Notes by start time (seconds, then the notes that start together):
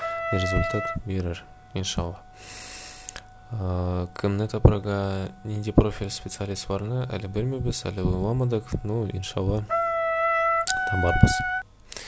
0.00 E5
0.97 F#5
9.69 E5
10.67 F#5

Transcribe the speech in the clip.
результат бирер иншалла кімні тапырга нинди профиль специалист барны әлі білмейбіз әлі ойламадық ну иншалла табарбыз